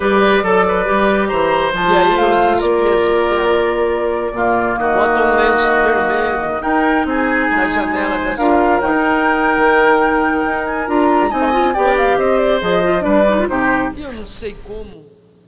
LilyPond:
<<
  \new Staff \with { instrumentName = "flute" } { \time 4/4 \tempo 4 = 138 d''2. ais''4 | a''4 f''4 d''2~ | d''2. dis''4~ | dis''2.~ dis''16 g''8.~ |
g''16 gis''2. f''8.~ | f''16 g''2.~ g''8.~ | g''8 gis''8 ais''4 gis''4 g''8 f''8 | dis''8 d''8 dis''4 d''4 c''4 | }
  \new Staff \with { instrumentName = "oboe" } { \time 4/4 b'4 a'8 b'4. c''4~ | c''2 ais'2~ | ais'2 f'4 fis'4~ | fis'2.~ fis'16 ais'8.~ |
ais'16 gis'2 c''4 ais'8.~ | ais'1~ | ais'2 dis''4 d''4 | c''2 b'4 g'4 | }
  \new Staff \with { instrumentName = "clarinet" } { \time 4/4 g'4 a'4 g'2 | f'1~ | f'2 ais2~ | ais2.~ ais16 dis'8.~ |
dis'2.~ dis'16 f'8.~ | f'16 dis'2.~ dis'8.~ | dis'4 f'4 dis'8 f'8 g'4~ | g'4 gis'8 f'8 d'8 dis'16 f'16 dis'4 | }
  \new Staff \with { instrumentName = "bassoon" } { \time 4/4 g4 fis4 g4 e4 | f4 a4 ais2~ | ais2 ais,4 dis4~ | dis2.~ dis16 dis'8.~ |
dis'16 c'4 gis2 d'8.~ | d'16 dis'4.~ dis'16 dis2 | dis'4 d'4 c'4 b4 | c'4 f4 g4 c4 | }
>>